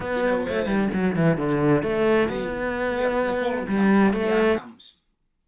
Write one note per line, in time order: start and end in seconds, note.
0.00 0.46 B3
0.48 0.66 A3
0.66 0.88 G3
0.93 1.15 F#3
1.15 1.37 E3
1.37 1.83 D3
1.83 2.28 A3
2.28 3.66 B3
3.68 4.13 G3
4.13 4.58 A3